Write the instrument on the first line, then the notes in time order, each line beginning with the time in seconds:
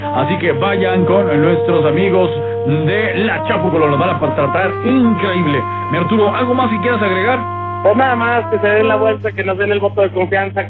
trombone
0.00 D4
0.41 A#3
3.34 D#4
3.78 F4
4.22 D#4
4.38 F4
4.59 G4
5.03 F4
8.36 E4
8.77 C4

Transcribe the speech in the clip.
Así que vayan con nuestros amigos de la Chapu Colón, los van a tratar increíble. Mi Arturo, ¿algo más que quieras agregar? Pues nada más que se den la vuelta, que nos den el voto de confianza